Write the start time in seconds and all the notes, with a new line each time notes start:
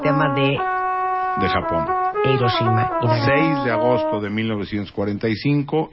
0.00 C#4
0.57 F#4
1.61 E4
1.87 F#4
2.13 G#4
2.41 F#4
2.53 E4
2.64 F#4
2.91 E4
3.05 D#4
3.17 C#4
3.69 D#4